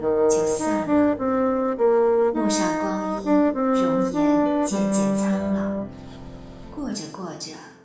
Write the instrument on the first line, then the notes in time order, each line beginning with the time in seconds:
bassoon
0.00 D#3
0.58 D#4
0.86 D4
1.18 C4
1.77 A#3
2.32 D#4
3.25 D4
3.53 C4
4.12 D4
4.70 G3